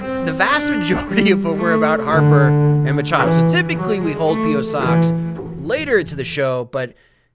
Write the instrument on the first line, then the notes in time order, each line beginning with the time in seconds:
double bass
0.00 C4
0.54 D4
1.08 G3
1.59 A3
2.12 D3
3.23 E3
3.77 F#3
4.01 G#3
4.28 A3
4.84 E3